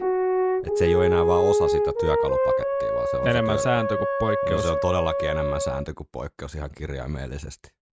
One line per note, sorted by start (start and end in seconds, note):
0.00 0.64 F#4
0.66 1.95 G#4
1.95 2.28 A#4
2.28 2.59 C5
2.59 5.85 C#5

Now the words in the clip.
Niin. Että se ei ole enää vaan osa sitä työkalupakettia, vaan se on Enemmän se sääntö kuin No poikkeus, se on todellakin enemmän sääntö kuin poikkeus ihan kirjaimellisesti.